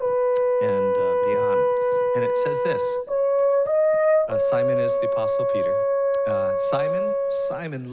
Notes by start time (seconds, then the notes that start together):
0.00 B4
3.07 C#5
3.66 D#5
4.29 C#5